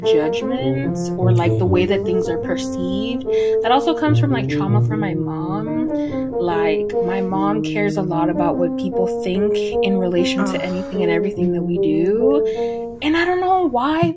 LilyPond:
\new Staff \with { instrumentName = "tuba" } { \time 4/4 \tempo 4 = 148 a8 ais8 c'8 c8 f4 ais,8 a,8 | g,8 g8 a8 ais8 c'2 | a4 ais4 ais,8 c8 d8 ais,8 | dis2 dis'8 d'8 c'8 ais8 |
gis4 ais4 dis2 | dis'8 d'8 c'4 ais4 gis4 | ais4 c'4 cis'4 gis4 | f4 g4 a4 ais4 | }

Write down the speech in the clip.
judgments or like the way that things are perceived. That also comes from like trauma from my mom like my mom cares a lot about what people think in relation to anything and everything that we do and i don't know why